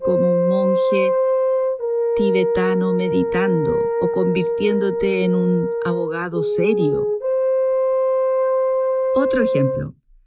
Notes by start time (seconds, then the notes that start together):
0.00 C5
1.79 A#4
6.31 G#4
7.20 C5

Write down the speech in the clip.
como un monje tibetano meditando o convirtiéndote en un abogado serio. Otro ejemplo.